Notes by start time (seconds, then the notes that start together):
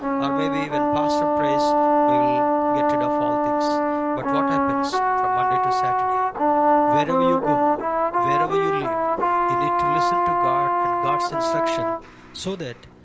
0.00 C#4
0.68 D4
4.23 C#4
4.92 F#4
6.38 D4
7.07 C4
7.43 D4
7.79 E4
8.13 F4
8.49 G4
8.83 E4
9.20 F4
11.30 E4